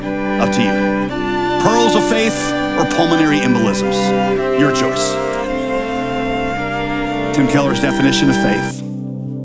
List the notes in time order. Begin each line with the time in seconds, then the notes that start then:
0.00 G3 D4 B4 G5
1.08 D4 F4 D5 A5
2.17 B3 D4 G5
3.27 G3 G4 B4
3.82 F5
4.37 C4 C5 E5
4.95 A#3
5.46 A3 C4 F5
6.56 A#3 D4 A#4
7.09 A3
7.63 G3 E4 G5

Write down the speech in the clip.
Up to you. Pearls of faith or pulmonary embolisms. Your choice. Tim Keller's definition of faith,